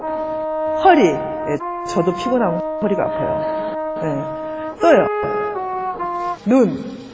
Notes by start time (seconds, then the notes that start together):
0.00 D#4
1.59 F4
2.36 D#4
4.80 G#4
5.54 F#4
5.98 F4